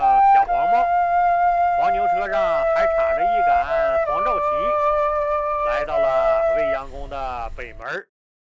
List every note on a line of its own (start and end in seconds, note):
0.00 0.45 G5
0.46 2.27 F5
2.27 3.18 E5
3.18 3.63 F5
3.67 4.05 E5
4.05 5.87 D5
5.90 6.81 E5